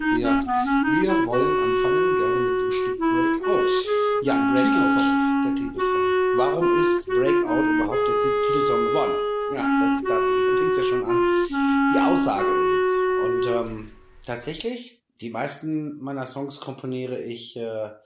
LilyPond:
\new Staff \with { instrumentName = "clarinet" } { \time 4/4 \tempo 4 = 141 dis'8 cis'8 b8 cis'8 dis'8 e'8 fis'4~ | fis'2. e'4 | fis'4 gis'4 cis'2~ | cis'4. fis'2 f'8~ |
f'8 fis'8 f'8 dis'4 gis'4.~ | gis'2~ gis'8 cis'4 fis'8~ | fis'2 f'4 cis'4~ | cis'4 fis'2. | }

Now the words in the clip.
Ja, Wir wollen anfangen gerne mit dem Stück Breakout. ja Breakout. Titelsong. Der Titelsong. Warum ist Breakout überhaupt der Ti- Titelsong geworden? Ja, das da fängt es ja schon an. Die Aussage ist es. Und ähm, tatsächlich, die meisten meiner Songs komponiere ich äh,